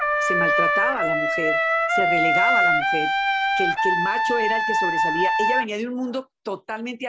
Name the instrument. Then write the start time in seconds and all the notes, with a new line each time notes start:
trumpet
0.00 D5
0.98 E5
1.88 F5
2.80 G5
3.76 A5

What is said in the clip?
se maltrataba a la mujer, se relegaba a la mujer, que el, que el macho era el que sobresalía, ella venía de un mundo totalmente